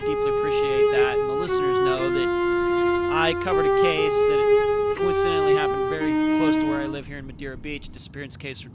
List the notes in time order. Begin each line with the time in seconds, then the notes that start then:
0.00 G#4
1.48 F#4
1.98 F4
3.48 G4
3.95 G#4
4.97 G4
5.98 D#4